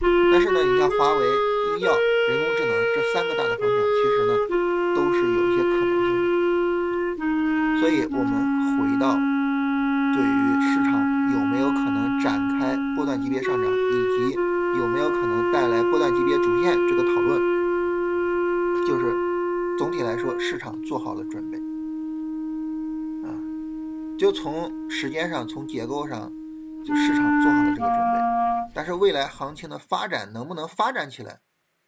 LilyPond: \new Staff \with { instrumentName = "clarinet" } { \time 4/4 \tempo 4 = 67 f'8 fis'8 gis'4 ais'2 | gis'4 f'2. | dis'4 cis'2.~ | cis'2. fis'4 |
f'1~ | f'2. dis'4~ | dis'1~ | dis'2 d'4 ais4 | }